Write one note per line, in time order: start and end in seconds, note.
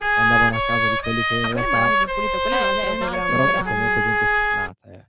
0.00 0.52 G#4
0.52 1.02 C#5
1.02 1.54 D#5
1.56 2.07 C#5
2.07 3.11 C5
3.12 3.64 C#5
3.65 4.69 G#4